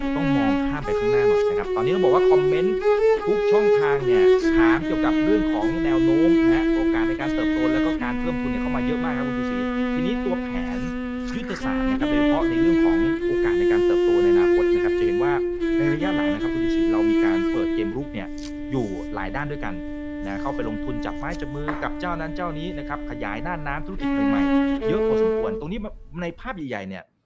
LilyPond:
\new Staff \with { instrumentName = "viola" } { \time 4/4 \tempo 4 = 75 cis'4 gis'4 fis'4. gis'16 a'16 | gis'4 fis'8 e'8 dis'4 e'4~ | e'4 dis'4 b2~ | b2~ b8 c'8 d'8 e'8~ |
e'8 f'2. e'8 | d'8 e'2 d'4.~ | d'1~ | d'2 cis'4 a4 | }